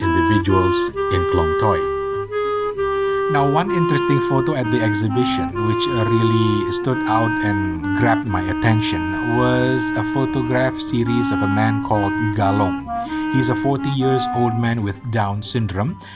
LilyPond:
\new Staff \with { instrumentName = "clarinet" } { \time 4/4 \tempo 4 = 131 e'4 f'4 g'2~ | g'4 gis'4 g'2 | f'2 dis'4 c'4 | f'2. dis'4~ |
dis'4 d'4 dis'2~ | dis'1 | cis'2 dis'4 cis'4 | ais8 dis'4. cis'8 b4. | }